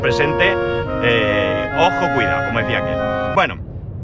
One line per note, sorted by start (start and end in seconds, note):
0.00 0.84 A#3
0.00 0.82 F4
0.00 1.27 A#4
0.00 0.85 C#5
0.82 1.69 C4
0.82 1.67 D#4
0.82 1.69 D#5
1.30 2.97 G#4
1.69 2.53 C#4
1.69 2.54 C#4
1.69 2.53 F5
2.53 3.35 G#3
2.53 3.35 C4
2.53 3.35 D#5
2.97 3.35 F#4